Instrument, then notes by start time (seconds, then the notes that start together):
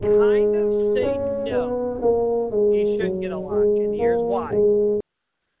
tuba
0.00 G#3
1.01 C#4
1.50 B3
2.01 A#3
2.50 G#3
3.00 F#3
3.50 G#3
3.99 A#3
4.51 G#3